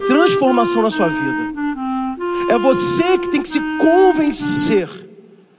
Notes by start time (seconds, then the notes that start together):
0.00 G4
0.44 F4
0.88 D#4
1.53 D4
1.74 C4
2.17 F4
3.47 D#4
4.37 D4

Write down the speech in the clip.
transformação na sua vida. É você que tem que se convencer